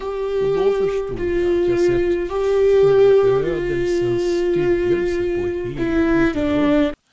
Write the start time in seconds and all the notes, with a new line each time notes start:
0.00 G4
1.17 F4
2.29 G4
3.43 F4
5.77 E4
6.34 D4